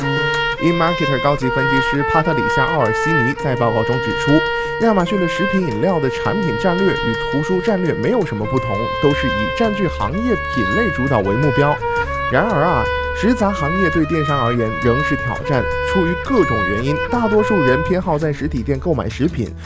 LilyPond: \new Staff \with { instrumentName = "oboe" } { \time 4/4 \tempo 4 = 107 ais'4 c''4. ais'4 a'8 | ais'4 a'4 ais'2~ | ais'4 c''4 ais'2~ | ais'2. c''4~ |
c''2 cis''2 | b'4 ais'8 cis''8 b'2 | cis''4 dis''4 cis''4. b'8~ | b'4 cis''4 b'8 ais'8 b'4 | }